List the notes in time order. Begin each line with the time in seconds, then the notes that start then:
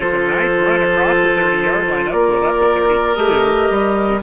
0.00 F3 F4 A4 C5
2.10 A#3 A#4 D5
3.14 A3 G4 D#5
3.70 G3